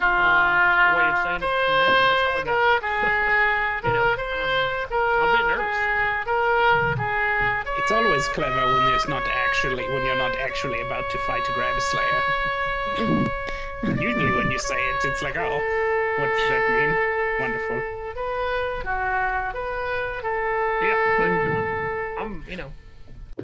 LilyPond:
\new Staff \with { instrumentName = "oboe" } { \time 4/4 \tempo 4 = 86 f'2 c''4. ais'8 | gis'4. ais'8 c''4 ais'4 | gis'4 ais'4 gis'4 cis''4 | dis''4 cis''4 c''4 cis''4~ |
cis''1 | d''4 cis''4 a'2~ | a'2 b'4 fis'4 | b'4 a'2. | }